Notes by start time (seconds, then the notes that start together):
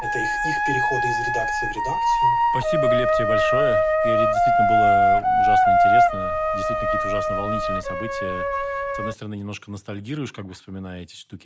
0.00 G#5
1.74 A#5
2.62 D#5
4.33 F5
5.21 F#5
5.64 F5
6.08 D#5
7.83 C#5